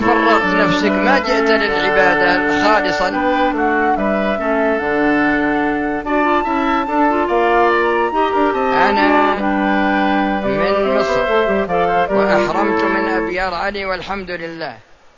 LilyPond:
<<
  \new Staff \with { instrumentName = "flute" } { \time 4/4 \tempo 4 = 144 cis''4 d''4 e''2 | fis''2.~ fis''8 g''8~ | g''8 fis''4 e''2 fis''8~ | fis''2~ fis''8 a''4.~ |
a''4. f''4 ais''4.~ | ais''8 a''2 g''4.~ | g''4 d''4 e''2 | f''4 d''4 cis''2 | }
  \new Staff \with { instrumentName = "oboe" } { \time 4/4 a'2 b'4 a'4~ | a'2.~ a'8 b'8~ | b'8 fis'4 b'4 a'4.~ | a'2~ a'8 d''4 e''8~ |
e''8 a'4 d''2 dis''8 | ais'8 dis''4 d''4 b'4.~ | b'2 c''2 | d''8 c''8 ais'4 a'2 | }
  \new Staff \with { instrumentName = "clarinet" } { \time 4/4 e'4 d'2 cis'4 | d'1~ | d'2~ d'8 cis'4 d'8~ | d'2~ d'8 fis'8 f'8 e'8~ |
e'8 d'8 f'2~ f'8 g'8~ | g'4. fis'4 d'4.~ | d'4 g'2 a'8 g'8 | a'4 g'8 f'8 e'2 | }
  \new Staff \with { instrumentName = "bassoon" } { \time 4/4 a4 fis4 g4 a4 | d2~ d8 d'4 b8~ | b8 a4 g4 a4 d8~ | d2~ d8 d'4 cis'8~ |
cis'8 d'4 ais2 dis'8 | d'8 c'4 d'4 g4.~ | g2 c'8 b8 a8 g8 | f4 g4 a2 | }
>>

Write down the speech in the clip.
فرغت نفسك ما جئت للعبادة خالصا. أنا من مصر وأحرمت من أبيار علي والحمد لله.